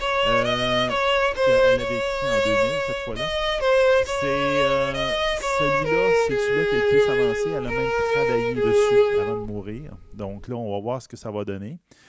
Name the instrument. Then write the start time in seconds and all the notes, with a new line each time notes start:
violin
0.00 C#5
0.44 D#5
0.89 C#5
1.36 C5
1.78 C#5
3.16 D#5
3.60 C5
4.06 C#5
4.94 D#5
5.42 C#5
5.84 A#4
6.30 G#4
7.67 A#4
8.54 G#4